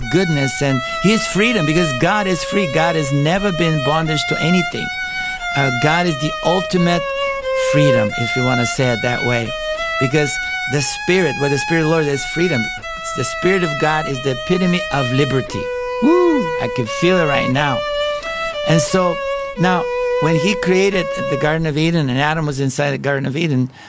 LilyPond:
\new Staff \with { instrumentName = "violin" } { \time 4/4 \tempo 4 = 89 fis''4 e''4 dis''4 cis''4~ | cis''4 dis''4 f''4 fis''4 | f''4 dis''4 cis''4 c''4 | f''4 fis''4 dis''8 e''8 fis''4 |
gis''2 fis''4 e''4~ | e''4 dis''2 b'4~ | b'4 cis''4 d''4 e''8 d''8 | cis''4 b'2 cis''4 | }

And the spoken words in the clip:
goodness and his freedom because God is free. God has never been bondage to anything. Uh, God is the ultimate freedom, if you want to say it that way. Because the Spirit, where the Spirit of the Lord is freedom, the Spirit of God is the epitome of liberty. Woo! I can feel it right now. And so now when he created the Garden of Eden and Adam was inside the Garden of Eden,